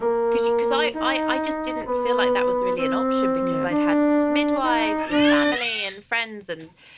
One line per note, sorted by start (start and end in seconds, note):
0.00 0.91 A#3
0.93 1.85 D#4
1.85 2.77 B3
2.77 3.69 C4
3.69 4.61 D4
4.62 5.08 D#4
5.09 5.55 D4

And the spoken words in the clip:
Because because I, I, I just didn't feel like that was really an option because Yeah. I'd had midwives and family and friends and